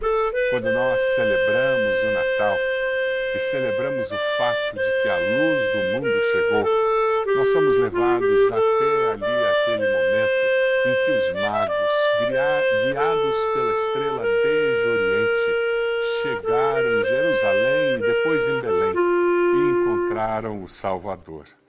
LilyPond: \new Staff \with { instrumentName = "clarinet" } { \time 4/4 \tempo 4 = 95 a'8 b'8 c''2.~ | c''2~ c''8 d''4 c''8~ | c''4. ais'4 a'4 g'8~ | g'8 f'8 g'8 a'4 d''4 c''8~ |
c''2 d''16 e''16 d''4 c''8~ | c''8 a'2 ais'4.~ | ais'2 a'8 ais'8 c''4~ | c''8 ais'4 a'8 f'2 | }